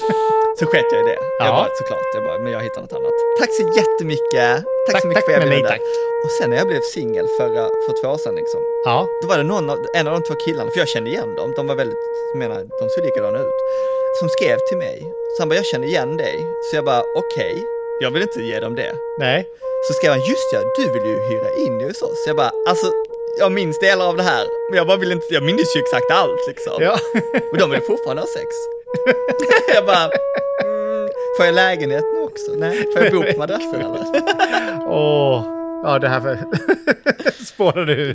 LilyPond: \new Staff \with { instrumentName = "horn" } { \time 4/4 \tempo 4 = 52 a'8 ais'8 c''4. ais'8 a'8 ais'8 | c''4 ais'4 a'4 ais'4~ | ais'2. c''4~ | c''4 ais'2.~ |
ais'4 c''2 ais'8 a'8 | ais'2 b'4 ais'4~ | ais'4 b'4 cis''4 b'8 a'8 | gis'4 e'2. | }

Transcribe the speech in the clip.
Så sket jag i det. Jag Ja. bara, såklart, jag bara, men jag hittar något annat. Tack så jättemycket. Tack, Tack, så mycket tack, för men erbjudandet. Och sen när jag blev singel förra, för två år sedan liksom, ja, då var det någon av, en av de två killarna, för jag kände igen dem, de var väldigt, jag menar, de såg likadana ut, som skrev till mig. Så han bara, jag känner igen dig. Så jag bara, okej, jag vill inte ge dem det. nej. Så skrev han, just ja, du vill ju hyra in dig hos oss. Så jag bara, alltså, jag minns delar av det här, men jag bara vill inte, jag minns ju exakt allt liksom. Ja. Och de vill fortfarande ha sex. jag bara, mm, får jag lägenhet nu också? Nej, får jag bo på madrassen eller? Åh, ja det här spårade ur.